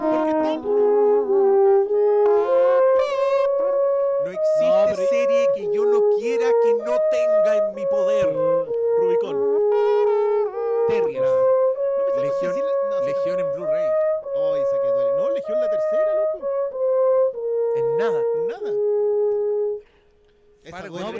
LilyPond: \new Staff \with { instrumentName = "horn" } { \time 4/4 \tempo 4 = 97 dis'4 gis'4 g'4 gis'4 | c''4 cis''2 dis''4 | cis''4 gis'4 ais'4 dis''4~ | dis''8 cis''4 c''8 ais'4 gis'4~ |
gis'4 ais'4 c''4 cis''4~ | cis''2 dis''4 cis''4~ | cis''4 dis''4. cis''8 c''4 | ais'2 gis'2 | }